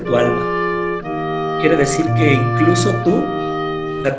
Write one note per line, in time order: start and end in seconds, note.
0.00 1.00 F3
0.00 0.99 F4
0.00 1.02 G#4
0.00 1.03 D5
0.99 2.02 D#3
0.99 4.04 A#3
0.99 2.03 G4
0.99 2.04 D#5
2.03 3.06 A#2
2.03 3.05 F4
2.03 3.06 D5
3.06 4.07 D#3
3.06 4.08 G4
3.06 4.08 D#5